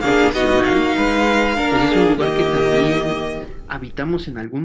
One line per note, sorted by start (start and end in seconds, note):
0.00 0.32 A#3
0.00 0.33 D4
0.00 0.35 G#4
0.00 0.31 F5
0.33 0.64 B3
0.33 1.56 D#4
0.33 0.96 F#4
0.33 0.63 D#5
0.63 0.95 A#3
0.63 2.18 F5
0.96 1.58 G#3
0.96 1.56 B4
1.56 2.17 A#3
1.56 2.18 D4
1.56 1.87 A#4
1.89 2.17 G#4
2.17 3.41 D#3
2.17 3.42 A#3
2.17 3.41 G4
2.17 3.44 D#5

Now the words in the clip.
profesional, pues es un lugar que también habitamos en algún